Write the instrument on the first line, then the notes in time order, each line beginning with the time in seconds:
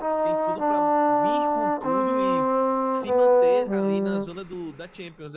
trombone
0.00 D#4
0.58 D4
1.83 C4
3.05 B3
3.65 G3